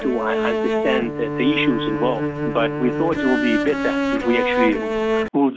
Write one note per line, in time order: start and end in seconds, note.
0.00 1.02 A3
1.02 3.13 D3
3.14 3.67 D4
3.70 4.20 C#4
4.20 4.73 B3
4.73 5.25 A3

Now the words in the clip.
to understand the, the issues involved, but we thought it would be better if we actually move